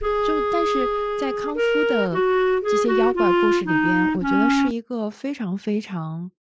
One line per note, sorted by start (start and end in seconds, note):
0.01 1.55 G#4
1.55 2.07 A#4
2.11 2.61 F#4
2.61 2.86 G#4
2.86 3.12 F#4
3.14 3.63 F4
3.63 4.15 D#4
4.20 4.71 C#4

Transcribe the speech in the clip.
就但是在康夫的。这些妖怪故事里边，我觉得是一个非常非常